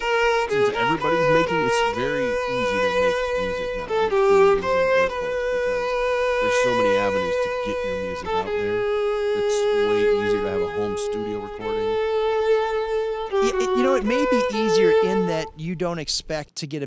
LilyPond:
\new Staff \with { instrumentName = "violin" } { \time 4/4 \tempo 4 = 124 ais'4 gis'8 ais'8 b'4 ais'4 | b'1 | a'8 g'4 c''4 b'4.~ | b'1~ |
b'4 a'8 gis'2~ gis'8~ | gis'1 | a'2.~ a'8 g'8 | fis'4 b'4 a'2 | }